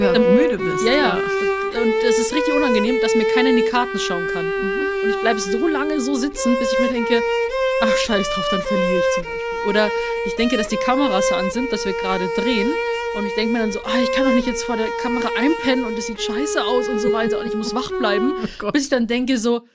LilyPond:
\new Staff \with { instrumentName = "violin" } { \time 4/4 \tempo 4 = 104 b4 fis'4 g'4 a'4 | b'4 a'4. g'4.~ | g'2. c''4 | ais'4 c''4 d''4 c''4 |
ais'2 dis''8 c''4. | ais'1 | c''4 ais'2. | gis'2. fis'4 | }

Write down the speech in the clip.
ja Dann- müde bist. ja, ja. Das, und das ist richtig unangenehm, dass mir keiner in die Karten schauen kann. Mhm. Und ich bleibe so lange so sitzen, bis ich mir denke, ach scheiß drauf, dann verliere ich zum Beispiel. Oder ich denke, dass die Kameras an sind, dass wir gerade drehen und ich denke mir dann so, ah, ich kann doch nicht jetzt vor der Kamera einpennen und es sieht scheiße aus und so weiter und ich muss wach bleiben, Oh bis ich dann denke so,